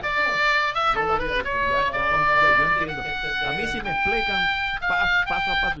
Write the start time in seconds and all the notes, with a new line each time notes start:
0.02 D5
0.74 E5
0.95 A4
1.19 B4
1.44 C#5
1.92 D5
2.87 F#5
3.84 G5
4.81 F5
5.26 G5